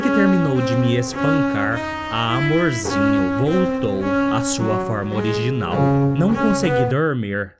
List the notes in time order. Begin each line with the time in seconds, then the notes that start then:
0.00 C#4
0.55 C4
1.14 C#4
1.72 D#4
2.28 E4
2.88 C#4
3.47 C4
4.01 C#4
4.59 F#3
5.16 G#3
5.74 C#3
6.34 C#4
6.65 B3